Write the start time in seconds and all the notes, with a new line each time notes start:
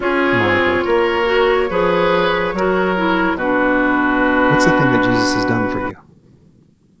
0.00 C#4 F4 G#4 C#5
0.41 C4
0.85 A#3 A#4
1.25 F#4
1.70 F3 G#4 B4
2.53 F#3 F#4 A#4
2.95 E4
3.34 B2 F#4 B4
3.41 D4